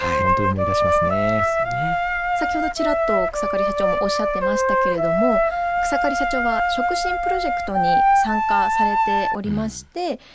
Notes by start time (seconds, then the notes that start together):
0.00 C5
0.57 D5
1.09 E5
1.64 F5
2.75 E5
3.32 D5
4.40 C5
4.97 E5
5.50 F5
7.71 G5
8.25 A5